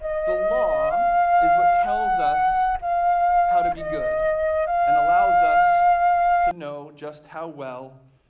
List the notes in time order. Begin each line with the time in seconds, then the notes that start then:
0.00 D#5
0.90 F5
1.83 F#5
2.81 F5
3.76 D#5
4.66 F5